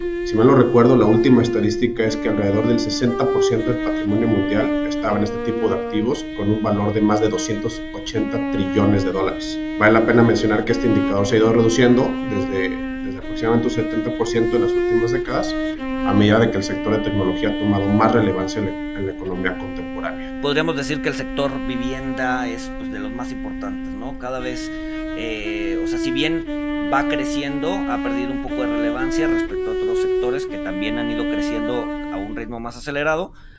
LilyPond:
\new Staff \with { instrumentName = "viola" } { \time 4/4 \tempo 4 = 59 f'2 d'4 g'8 dis'8 | d'4 ais4 dis'2 | cis'4 dis'4. cis'8 c'4~ | c'4 dis'4 f'4 dis'8 c'8 |
d'2. c'4~ | c'1 | dis'4 e'4 d'4 cis'4 | d'8 e'8 fis'4 d'2 | }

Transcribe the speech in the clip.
Si mal lo recuerdo, la última estadística es que alrededor del 60% del patrimonio mundial estaba en este tipo de activos con un valor de más de 280 trillones de dólares. Vale la pena mencionar que este indicador se ha ido reduciendo desde, desde aproximadamente un 70% en las últimas décadas a medida de que el sector de tecnología ha tomado más relevancia en la, economía contemporánea. Podríamos decir que el sector vivienda es pues, de los más importantes, ¿no? Cada vez, eh, o sea, si bien va creciendo, ha perdido un poco de relevancia respecto a otros sectores que también han ido creciendo a un ritmo más acelerado,